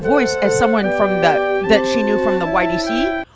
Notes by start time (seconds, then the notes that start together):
0.00 A3 A4 C5 F#5
0.80 B3 G4 D5 G5
1.63 C4 C5 A5
2.03 F#4
2.41 C#4 E4 E5
2.85 G5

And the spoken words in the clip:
voice as someone from the that she knew from the YDC